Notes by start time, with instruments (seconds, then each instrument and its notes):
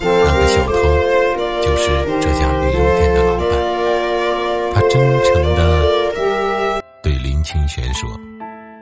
0.00 tuba F3, saxophone C4, viola A4, violin F5
0.31 tuba G3, viola A#4
0.66 tuba A3, saxophone F4, viola C5, violin C5
1.33 tuba A#3, viola A#4, violin D5
2.04 tuba D#3, saxophone G4, violin C5
2.72 tuba F3, saxophone F4, viola A4
3.38 tuba A#3, viola A#4, violin D5
4.77 tuba A3, viola C5, violin C5
5.42 tuba A#3, violin D5
5.49 viola A#4
5.79 tuba A3
6.15 tuba G3, saxophone G4, violin E5